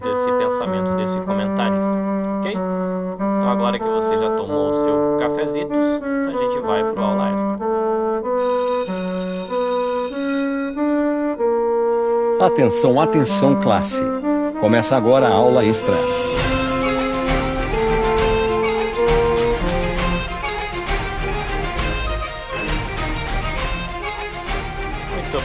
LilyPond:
\new Staff \with { instrumentName = "bassoon" } { \time 4/4 \tempo 4 = 95 b4 fis4 g2 | fis4 g4 a4 d4~ | d4 d'8 cis'8 b8 a8 g4 | a4 b4 fis4 b4 |
cis'4 d'4 ais2~ | ais8 a8 g4 c'8 d'8 dis'4 | a4 b4 c'2 | a2 ais4 f4 | }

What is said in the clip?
desse pensamento desse comentarista, ok? Então agora que você já tomou o seu cafezitos, a gente vai para o aula extra. Atenção, atenção, classe. Começa agora a aula extra. Muito